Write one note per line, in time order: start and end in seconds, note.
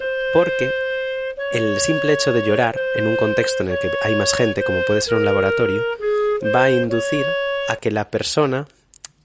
0.00 1.36 C5
1.36 2.73 C#5
2.73 3.65 C5
3.68 4.57 C#5
4.57 5.03 C5
5.06 5.98 A#4
5.98 6.40 G#4
6.40 6.86 C5
6.89 7.79 C#5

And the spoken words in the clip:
porque el simple hecho de llorar en un contexto en el que hay más gente, como puede ser un laboratorio, va a inducir a que la persona